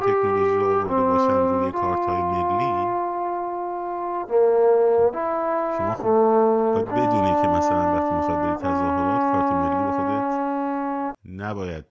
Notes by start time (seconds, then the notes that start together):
0.00 G4
0.88 C4
1.72 F4
4.28 A#3
5.13 E4
6.00 A3
6.90 D4
8.59 C#4